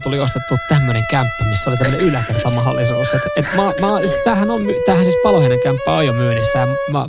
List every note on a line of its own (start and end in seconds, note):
0.01 2.31 E5
2.31 3.47 D5
3.49 4.64 C#5
4.64 5.77 B4
5.77 6.92 C#5